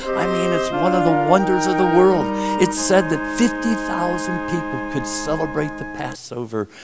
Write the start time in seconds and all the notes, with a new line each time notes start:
0.00 C4 G4 C5 D#5
0.69 D4 F4 F5
1.06 A#4
1.37 D#4 G5
2.07 G3 A#5
2.74 G#3 C5 G#5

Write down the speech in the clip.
I mean, it's one of the wonders of the world. It's said that 50,000 people could celebrate the Passover